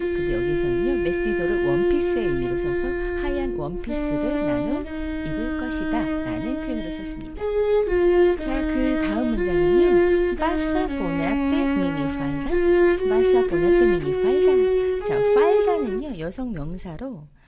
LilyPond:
\new Staff \with { instrumentName = "viola" } { \time 4/4 \tempo 4 = 120 f'1~ | f'2.~ f'8. d'16~ | d'4.~ d'16 dis'2~ dis'16~ | dis'2~ dis'8. gis'4 f'16~ |
f'8. dis'2 f'4~ f'16~ | f'8. dis'4 cis'2~ cis'16~ | cis'4 f'4 fis'4 f'4 | fis'2 gis'4.~ gis'16 fis'16 | }